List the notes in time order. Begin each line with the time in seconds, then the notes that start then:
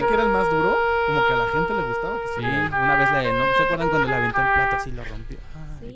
0.00 A#4
2.42 G#4
2.71 G4
3.23 C5
3.80 A#4
4.06 G#4
4.33 G4